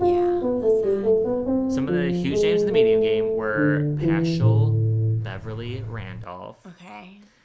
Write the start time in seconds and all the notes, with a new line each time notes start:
0.00 F4
0.41 B3
0.62 A3
0.83 G3
1.03 A3
1.24 B3
1.45 C4
1.87 F3
2.31 G#3
2.71 A3
3.54 D3
4.02 E3
4.40 A2